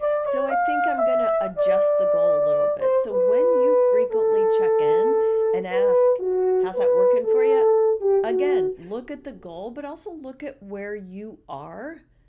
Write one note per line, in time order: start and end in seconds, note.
0.00 0.25 D5
0.25 0.49 C#5
0.49 0.98 F5
0.98 1.50 E5
1.56 2.80 D5
2.80 3.06 C5
3.10 4.10 B4
4.10 5.65 A4
5.70 6.19 B4
6.19 6.70 F#4
6.73 7.23 B4
7.23 8.00 A4
8.00 8.26 G4
8.26 8.77 F#4